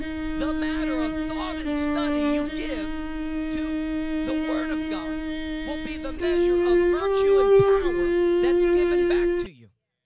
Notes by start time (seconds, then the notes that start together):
0.00 D#4
1.65 D4
2.47 D#4
6.19 F4
6.99 G4
7.81 F4